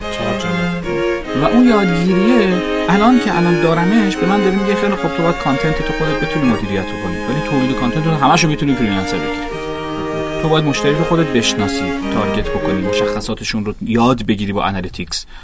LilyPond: <<
  \new Staff \with { instrumentName = "violin" } { \time 4/4 \tempo 4 = 145 dis''4 f''4 cis''4 dis''4 | f''4 cis''4 dis''4 f''8 fis''8 | gis''4 fis''2. | f''2 g''4. gis''16 ais''16 |
gis''1~ | gis''4 f''2 dis''4~ | dis''1 | f''4 dis''4 cis''4 c''4 | }
  \new Staff \with { instrumentName = "violin" } { \time 4/4 c''2 ais'4 gis'4~ | gis'4 ais'4 gis'2 | ais'2 gis'4 c''4 | cis''2~ cis''8 c''8 cis''4 |
c''1~ | c''4 ais'2.~ | ais'2 c''4 gis'4~ | gis'4 ais'4 gis'8 g'8 gis'4 | }
  \new Staff \with { instrumentName = "viola" } { \time 4/4 gis'2 f'4 dis'4 | cis'8 dis'8 f'4 dis'4 cis'8 dis'8 | f'4 dis'2 gis'4~ | gis'4 ais'4. gis'8 ais'8 g'8 |
dis'1~ | dis'4 d'2 g'4~ | g'2 gis'4 dis'8 c'8 | cis'4. ais8 dis'2 | }
  \new Staff \with { instrumentName = "cello" } { \time 4/4 gis8 g8 f4 ais4 c'4 | cis'4 ais4 c'4 cis'4 | d'4 dis'4 c'4 gis4 | cis'4 ais4 dis'4 dis4 |
gis1~ | gis4 ais2 dis4~ | dis2 gis8 ais8 c'8 gis8 | cis'4 g4 dis4 gis4 | }
>>